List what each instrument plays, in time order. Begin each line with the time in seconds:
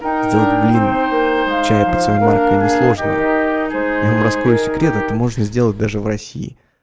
0.00 clarinet D#4, bassoon D#4, oboe A#4, flute G5
0.36 bassoon D4
0.72 bassoon C4, oboe C5
1.09 bassoon A#3
1.45 bassoon G#3, flute F5
1.85 bassoon F3
2.19 bassoon A#3, clarinet D4, oboe A#4
2.59 oboe G#4
2.96 bassoon D#3, clarinet D#4, oboe G4, flute D#5
3.69 bassoon G#3, oboe G#4, flute C5
4.43 bassoon D#3, flute A#4
4.81 oboe G4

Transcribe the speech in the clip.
Сделать блин чая под своей маркой несложно. Я вам раскрою секрет, это можно сделать даже в России.